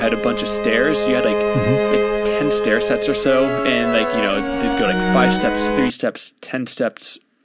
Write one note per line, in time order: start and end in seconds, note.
0.00 3.23 G#3
0.00 4.30 G#4
0.00 3.24 C5
0.00 3.21 D#5
3.23 3.76 C#4
3.23 4.84 C#5
3.23 4.31 E5
3.80 4.31 B3
4.30 4.84 A#3
4.30 4.84 C#4
4.30 5.90 F#5
4.84 5.39 F#3
4.84 5.90 D#4
4.84 5.37 A#4
5.37 5.90 G#3
5.37 5.90 B4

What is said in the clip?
had a bunch of stairs. You had like mm-hmm. like ten stair sets or so, and like you know they'd go like five steps, three steps, ten steps,